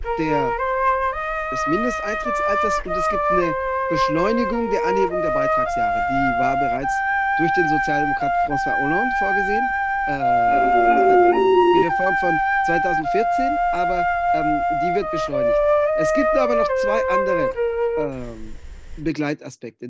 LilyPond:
\new Staff \with { instrumentName = "flute" } { \time 4/4 \tempo 4 = 106 ais'4 c''4 dis''2 | d''4 dis''8 d''8 c''2 | ais'4 dis''4 f''2 | g''2~ g''8 f''8 g''4~ |
g''2 f''2 | ais''4 g''2 f''4~ | f''2~ f''8 dis''8 d''4 | dis''4 d''8 c''4. ais'4 | }